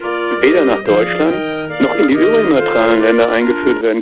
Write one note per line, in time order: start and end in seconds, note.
0.00 0.40 A#3
0.00 0.41 F4
0.00 0.83 A#4
0.00 0.44 D5
0.40 0.83 G3
0.40 0.83 G4
0.40 0.86 D#5
0.83 1.29 F3
0.83 1.27 G#4
0.83 1.03 C5
0.83 1.26 F5
1.03 1.24 D5
1.26 1.68 D#3
1.26 1.90 A#4
1.26 1.69 D#5
1.26 1.69 G5
1.68 2.10 A#3
1.68 2.10 D5
1.68 2.12 F5
1.93 2.12 G#4
2.10 2.53 D#3
2.10 2.54 G4
2.10 2.53 A#4
2.10 2.53 D#5
2.53 2.95 A3
2.53 3.39 F4
2.53 2.98 C5
2.53 2.96 F5
2.95 3.59 A#3
2.95 3.37 A#4
2.95 3.41 D5
3.37 3.81 D4
3.37 3.80 F4
3.37 3.81 A#4
3.62 3.81 G#3